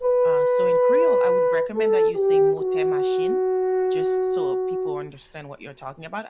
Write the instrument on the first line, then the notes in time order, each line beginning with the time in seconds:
horn
0.00 B4
1.74 A4
2.14 G4
2.56 F#4